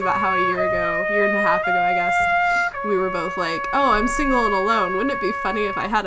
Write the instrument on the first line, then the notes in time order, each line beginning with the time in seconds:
trumpet
0.00 C#5
0.56 D#5
1.63 F5
2.73 C#5